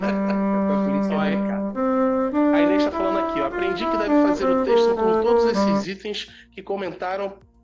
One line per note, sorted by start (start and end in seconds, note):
0.00 1.73 G3
1.73 2.31 C4
2.31 2.90 D4
2.91 3.49 E4
3.50 3.79 F4
3.79 4.06 E4
4.06 4.35 D4
4.41 4.67 C4
4.67 4.95 A#3
4.95 5.24 A3
5.24 5.53 A#3
5.53 5.82 G3